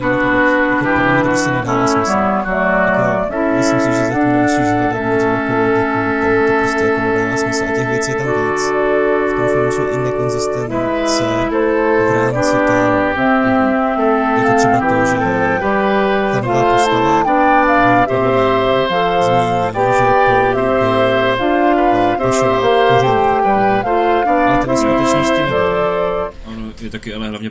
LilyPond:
<<
  \new Staff \with { instrumentName = "flute" } { \time 4/4 \tempo 4 = 73 b'2 cis''4 d''4 | e''4 fis''4 e''2~ | e''2 d''2~ | d''4 e''4 c''4 d''4 |
e''4. f''8 g''2 | f''8 a''8 g''8 f''8 e''4 f''4 | g''4 e''4 f''4 e''8 f''8 | g''4 f''4 e''4 d''4 | }
  \new Staff \with { instrumentName = "oboe" } { \time 4/4 fis'4 g'8 fis'8 e'4 fis'4 | a'1~ | a'1~ | a'4 b'4 a'4 g'4~ |
g'4 a'4 g'8 a'8 b'4 | c''4 d''4 c''2 | d''4 c''4. b'8 c''4~ | c''8 b'8 c''8 d''8 c''2 | }
  \new Staff \with { instrumentName = "clarinet" } { \time 4/4 d'2 cis'8 b8 a4 | e'4 d'4 cis'2~ | cis'2 fis'2~ | fis'4 e'2 d'4 |
c'2. g'4 | f'8 e'8 d'4 g'4 a'4 | g'2 f'4 g'4~ | g'4 f'8 d'8 e'4 a'4 | }
  \new Staff \with { instrumentName = "bassoon" } { \time 4/4 b4 e4 a8 g8 fis4 | cis'4 d'4 a2~ | a2 d2~ | d4 gis4 a4 b4 |
c'4 a4 e8 f8 g4 | a4 b4 c'4 f4 | b4 c'4 d'4 c'8 ais8 | a8 g8 a8 b8 c'4 f4 | }
>>